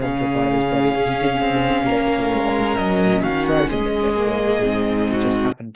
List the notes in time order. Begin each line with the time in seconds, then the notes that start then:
0.00 C#3 C#4 G#4 F5
0.94 C#4
1.40 C4
1.83 A#3 A#4
2.33 G#3
2.77 F#3 D#5
3.22 D#3 F#4 F5
3.46 F#5
3.68 G#3 G#4 D#5
4.17 A#3
4.59 G#2 C4
5.11 F#4